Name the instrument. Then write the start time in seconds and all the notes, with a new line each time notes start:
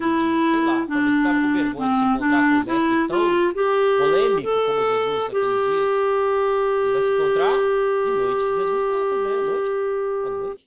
clarinet
0.00 E4
0.87 D4
1.76 C4
2.19 D4
2.66 E4
3.09 F4
3.54 G4
4.42 A4
5.31 G4